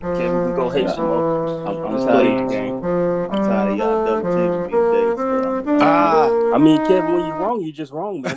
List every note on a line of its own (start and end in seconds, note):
0.02 0.95 F3
0.95 1.88 E3
1.88 2.81 C3
2.81 3.28 F3
3.30 3.77 G3
3.77 4.21 A3
4.21 4.68 F3
4.70 5.16 A#3
5.16 5.62 C4
5.65 6.10 D4
6.10 6.56 A#3
6.56 7.49 D#4